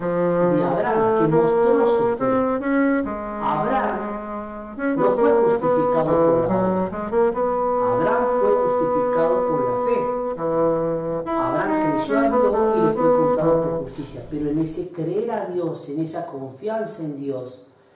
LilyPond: \new Staff \with { instrumentName = "bassoon" } { \time 4/4 \tempo 4 = 139 f2 a4 ais4~ | ais4 c'4 cis'4 gis4~ | gis2. cis'8 b8 | ais4 b4 e4 fis4 |
gis8 ais8 b2.~ | b1 | e2 e'4 dis'4 | cis'8 b8 a4 b4 e4 | }